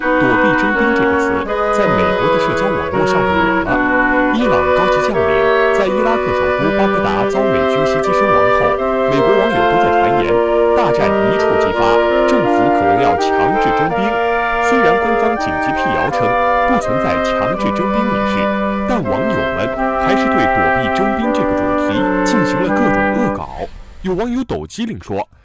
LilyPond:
<<
  \new Staff \with { instrumentName = "flute" } { \time 4/4 \tempo 4 = 82 b'4 cis''4 dis''4 cis''4~ | cis''4 b'4 d''4 e''4 | d''2 e''4 d''4 | e''4 f''4 d''4 dis''4 |
d''4 f''4 g''4 f''4~ | f''4 g''4 f''4 dis''4 | d''2 e''2~ | e''4 d''4 c''4 b'4 | }
  \new Staff \with { instrumentName = "oboe" } { \time 4/4 fis'2 b'2 | ais'4 fis'4 b'4 cis''4 | b'2 c''4 d''4 | c''2 ais'2~ |
ais'2~ ais'8 c''8 d''4~ | d''4. c''8 d''4 c''4 | b'2 c''4 g'4~ | g'2 a'4 g'4 | }
  \new Staff \with { instrumentName = "clarinet" } { \time 4/4 dis'4 cis'4 gis'2 | fis'8 e'8 d'4 fis'4 g'4 | fis'4 g'2.~ | g'4 f'2 g'4 |
f'4. g'16 gis'16 g'8 a'8 ais'4~ | ais'8 gis'8 g'2.~ | g'2. c'4~ | c'4 d'2. | }
  \new Staff \with { instrumentName = "bassoon" } { \time 4/4 b4 ais4 gis8 fis8 e4 | fis4 b,4 b4 ais4 | b4 g4 c'4 b4 | c'8 ais8 a4 ais4 g8 a8 |
ais8 c'8 d'4 dis'4 ais4~ | ais4 dis'4 b4 c'4 | g2 c4 c'4~ | c'4 b4 fis4 g4 | }
>>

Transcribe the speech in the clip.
，“躲避征兵”这个词在美国的社交网络上火了。伊朗高级将领在伊拉克首都巴格达遭美军袭击身亡后，美国网友都在传言大战一触即发，政府可能要强制征兵。虽然官方紧急辟谣称不存在强制征兵一事，但网友们还是对躲避征兵这个主题进行了各种恶搞。有网友抖机灵说。